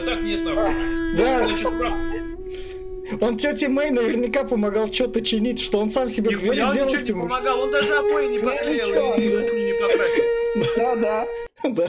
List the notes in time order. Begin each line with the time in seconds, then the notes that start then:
0.00 E4
2.34 F#4
7.37 G#4
8.53 A#4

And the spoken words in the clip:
так нет, нахуй. Да, Значит, прав. Он тете Мэй наверняка помогал что-то чинить, что он сам себе дверь Нихуя он ничего сделать не помогал, он даже обои не поклеил и кухню не покрасил. Да, да. Да,